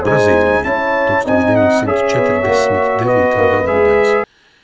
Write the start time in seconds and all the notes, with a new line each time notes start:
0.00 G#3 D#4 C5 G#5
0.63 C#4 E4 C#5 A5
1.23 C4 D#4 D#5 G#5
1.55 F#5
1.84 C#4 G#4 C#5 E5
2.13 B3
2.42 A#3 F#4
3.02 B3 B4 D#5
3.36 A#3
3.67 G#3 G#4 E5